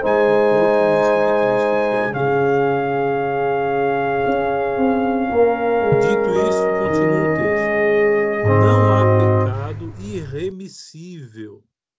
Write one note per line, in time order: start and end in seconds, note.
0.00 2.13 G#3
0.00 2.10 D#4
0.00 2.11 C5
0.00 2.13 G#5
2.10 4.24 C#3
2.10 8.42 C#4
2.10 5.29 G#4
2.10 6.34 F5
4.26 4.76 C#4
4.76 5.29 C4
5.29 5.80 A#3
5.29 7.39 A#4
5.80 6.32 G#3
6.32 6.84 F#3
6.32 9.51 D#5
6.85 7.37 D#3
7.38 8.43 G#3
7.38 8.97 G#4
8.43 9.48 G#2
8.43 9.52 C4
8.97 9.50 F#4